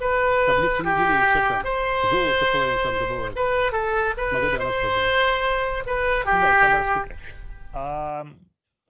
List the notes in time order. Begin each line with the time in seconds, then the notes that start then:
0.00 B4
0.84 G4
1.64 C5
3.35 B4
3.72 A4
4.17 B4
4.58 C5
5.86 B4
6.25 G4